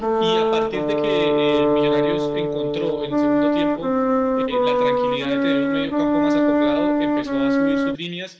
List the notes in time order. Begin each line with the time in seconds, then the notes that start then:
0.00 A3
0.71 D3
3.09 D4
3.81 C4
4.49 B3
5.18 C#4
5.90 D4
7.24 C#4